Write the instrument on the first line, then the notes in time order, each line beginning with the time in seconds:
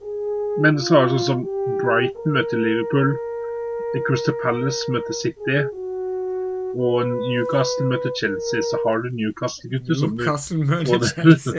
horn
0.00 G#4
0.72 F4
1.42 G4
2.15 A#4
5.36 G#4
5.72 F#4
6.77 B4
8.23 A#4